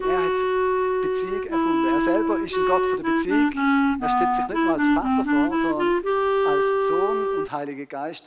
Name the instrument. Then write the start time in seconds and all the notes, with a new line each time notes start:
clarinet
0.00 F#4
1.49 E4
2.49 F#4
3.00 E4
3.27 D4
3.52 C#4
3.98 B3
4.52 E4
4.75 D4
5.00 C4
5.24 D4
5.49 E4
5.76 F4
6.03 G4